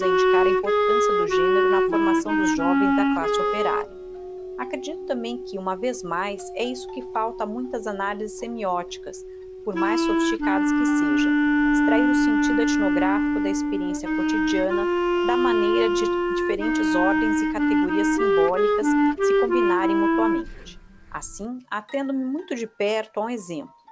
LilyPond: \new Staff \with { instrumentName = "clarinet" } { \time 4/4 \tempo 4 = 94 fis'4 gis'4 fis'4 e'8 dis'8 | cis'4 gis'4 fis'2~ | fis'1~ | fis'2.~ fis'16 e'8.~ |
e'16 d'2.~ d'8.~ | d'2 dis'4 f'4~ | f'2 dis'4. d'8 | dis'8 g'8 gis'8 d'8 g'8 f'8 e'4 | }